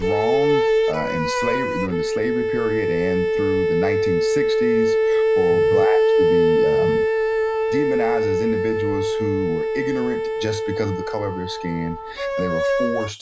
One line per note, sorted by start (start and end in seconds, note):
0.01 0.93 A4
0.93 1.88 B4
1.90 12.14 A4
12.16 13.10 C#5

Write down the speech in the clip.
wrong uh, in slavery during the slavery period and through the 1960s for mm-hmm. blacks to be um, demonized as individuals who were ignorant just because of the color of their skin. And they were forced